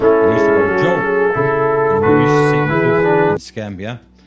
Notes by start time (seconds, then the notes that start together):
0.00 A3 C#4 E4 A4
0.34 G#3
0.67 F#3 F#4
1.02 G#4
1.33 C#3 E4 A4
2.01 D3 F#4 B4
2.68 E3 E4 G#4
3.03 D4